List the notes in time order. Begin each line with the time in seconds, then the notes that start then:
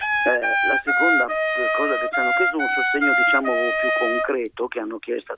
0.00 G#5
0.41 G5
0.86 F5
1.28 D#5
2.12 F5
2.58 F#5
3.00 F5
3.43 D#5